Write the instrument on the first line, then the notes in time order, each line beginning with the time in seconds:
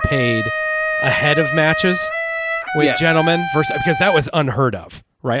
trumpet
0.00 D#5
2.10 E5
2.67 F#5
3.16 G5